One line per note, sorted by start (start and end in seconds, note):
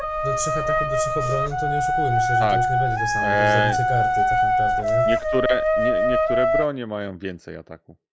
0.00 1.48 D#5
1.49 2.96 F#5
2.96 3.70 G#5
3.70 4.81 F#5
4.81 5.19 E5
5.21 6.26 D#5
6.26 6.63 E5